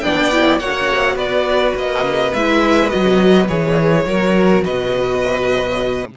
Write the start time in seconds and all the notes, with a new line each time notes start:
0.00 B3 D4 D5 G5
0.31 E4
0.58 A#3 F#4 C#5 F#5
1.15 B3 B4 D5
1.74 A#3 D#5
2.33 G#3 E4 E5
2.89 F#3 F#4 D#5
3.48 E3 G#4 C#5
4.05 F#3 F#4 A#4
4.64 B2 B4 D#5